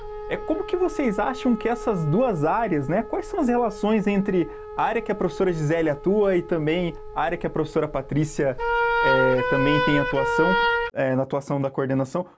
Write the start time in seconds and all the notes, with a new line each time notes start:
0.00 G#4
8.58 A#4
9.36 B4
10.15 A#4